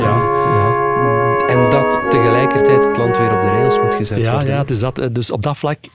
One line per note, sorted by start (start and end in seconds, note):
0.00 1.02 C#3
0.00 1.50 F4
0.00 2.01 G#4
0.00 4.03 C#5
1.02 1.52 C#4
1.52 2.02 B3
1.52 2.02 D#4
2.01 2.54 A#3
2.01 3.02 C#4
2.01 2.51 F#4
2.51 3.02 G#3
2.51 2.99 G#4
2.99 3.52 F#3
2.99 4.03 F#4
2.99 3.99 A#4
3.53 4.03 G#3